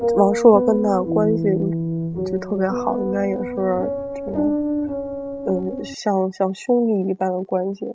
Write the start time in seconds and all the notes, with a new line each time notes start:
0.00 A#3
0.52 B3
1.05 E3
2.15 F#3
2.69 B3
3.79 C#4
4.34 D4
4.87 C#4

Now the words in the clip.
王朔跟他关系就特别好，应该也是这种，嗯，像像兄弟一般的关系。